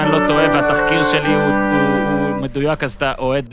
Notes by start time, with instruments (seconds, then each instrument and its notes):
0.00 bassoon F#3, clarinet D4, oboe A4, flute D5
0.29 bassoon E3, oboe G4
0.59 bassoon D3, oboe F#4
0.77 flute C5
1.21 bassoon G3, oboe G4, flute B4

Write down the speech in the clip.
אני לא טועה, והתחקיר שלי הוא, הוא, הוא מדויק, אז אתה אוהד